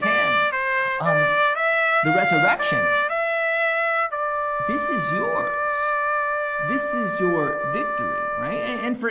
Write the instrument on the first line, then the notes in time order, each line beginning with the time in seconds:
trumpet
0.01 D5
0.52 C5
1.04 D5
1.55 E5
2.05 F5
2.58 D5
3.09 E5
4.10 D5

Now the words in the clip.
hands, um, the resurrection. This is yours. This is your victory, right? And, and for